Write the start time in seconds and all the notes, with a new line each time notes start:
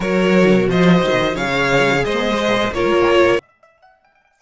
0.00 F#3 F#4 A#4 C#5
0.67 F3 C5 D#5
1.01 D#3
1.35 C#3 G#4 C#5 F5
2.04 G#3 C5 D#5
2.71 A#3 F4 A#4 C#5